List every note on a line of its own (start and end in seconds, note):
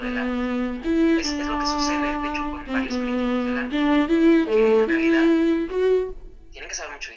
0.00 0.81 B3
0.84 1.23 E4
1.23 2.65 D4
2.66 2.87 C4
2.89 3.70 B3
3.71 4.08 D4
4.08 4.47 E4
4.47 4.87 A3
4.87 5.68 E4
5.69 6.10 F#4